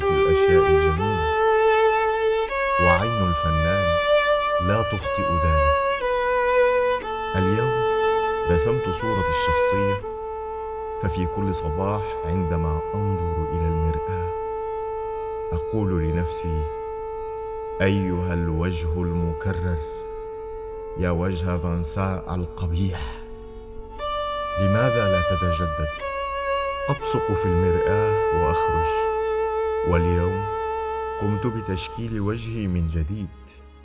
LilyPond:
\new Staff \with { instrumentName = "violin" } { \time 4/4 \tempo 4 = 60 g'4 a'4. cis''8 d''4~ | d''4 cis''4 b'4 a'4~ | a'4 b'4 a'2~ | a'1~ |
a'1~ | a'1 | d''2 cis''4 a'4~ | a'1 | }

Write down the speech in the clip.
في الأشياء الجميلة. وعين الفنان لا تخطئ ذلك. اليوم رسمت صورتي الشخصية ففي كل صباح عندما أنظر إلى المرآة أقول لنفسي أيها الوجه المكرر يا وجه فانساء القبيح. لماذا لا تتجدد؟ أبصق في المرآة وأخرج. واليوم قمت بتشكيل وجهي من جديد